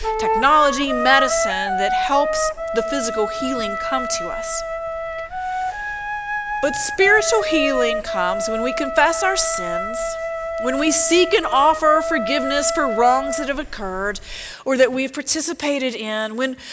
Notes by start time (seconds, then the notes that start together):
0.02 A4
0.42 C#5
0.86 D#5
1.28 E5
1.49 G#5
1.67 F#5
2.11 D#5
2.55 E5
5.29 F#5
5.70 G#5
6.98 F#5
7.17 E5
7.38 D#5
8.04 E5
11.38 D#5
11.81 E5